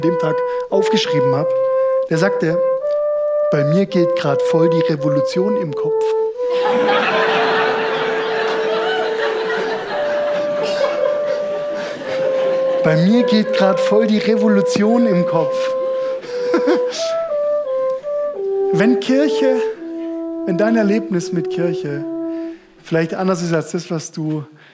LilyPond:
\new Staff \with { instrumentName = "horn" } { \time 4/4 \tempo 4 = 85 b'4 a'8 b'8 c''4 b'8 c''8 | d''4. c''8 b'4 c''8 b'8 | a'4 b'4 a'2~ | a'2 d''2~ |
d''4 c''4. b'8 c''4 | b'4 c''2 b'4 | e''8 d''8 c''8 d''8 g'4 a'4 | e'2 fis'4 e'4 | }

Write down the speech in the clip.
dem Tag aufgeschrieben habe. Der sagte, bei mir geht gerade voll die Revolution im Kopf. bei mir geht gerade voll die Revolution im Kopf. Wenn Kirche, wenn dein Erlebnis mit Kirche vielleicht anders ist als das, was du